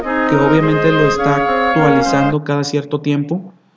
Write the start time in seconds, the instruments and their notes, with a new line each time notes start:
0.00 bassoon C4, clarinet D#4, oboe G#4, flute D#5
0.30 oboe A#4
0.58 bassoon G#3, clarinet G#4, oboe C5
1.15 bassoon C#4, oboe C#5, flute F5
1.46 bassoon C4
1.74 bassoon A#3, clarinet C#4
2.04 bassoon G#3, oboe C5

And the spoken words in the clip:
que obviamente lo está actualizando cada cierto tiempo